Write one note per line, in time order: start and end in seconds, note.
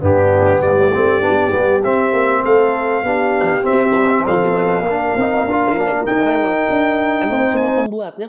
0.00 0.61 G2
0.00 0.91 B3
0.00 0.61 D4
0.00 0.61 G4
0.61 0.91 G3
0.61 2.43 G4
0.61 1.82 D5
0.93 1.21 A3
0.93 1.21 C4
1.21 1.51 B3
1.21 1.50 D4
1.50 1.82 G3
1.50 1.80 B3
1.83 2.12 C4
1.83 3.04 C4
1.83 2.44 E5
2.12 2.42 A#3
2.43 3.02 A3
2.43 3.03 A4
2.43 3.65 F5
3.02 3.63 B3
3.02 3.61 D4
3.02 4.24 G4
3.61 4.83 C4
3.61 4.26 C4
3.61 4.25 E5
4.24 4.81 F3
4.24 4.84 A4
4.24 6.06 F5
4.81 5.11 A#3
4.81 7.28 A#4
4.89 5.18 D4
5.15 5.45 C4
5.15 5.48 D#4
5.45 5.75 D4
5.45 5.77 F4
5.75 6.06 A#3
5.75 6.06 D4
6.06 7.86 D#4
6.06 6.67 D#4
6.06 7.56 G5
6.69 7.30 D4
7.30 7.86 C4
7.30 7.86 C5
7.56 7.86 G#5